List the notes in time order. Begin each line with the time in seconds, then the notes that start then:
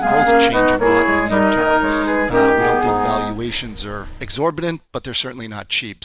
0.00 G#3 B3 G#4 F5
0.25 A#3 C#4
0.51 B3 D#4 F#4 D#5
0.79 A#3 E4 G#4 C#5
1.07 G#3
1.26 G3 D#4 A#4 D#5
1.54 D#3
1.80 G#3 C#5
2.05 G#4 B4
2.29 D#3 C#4 G4 A#4
2.56 B3 G#4
2.84 G#2 D#4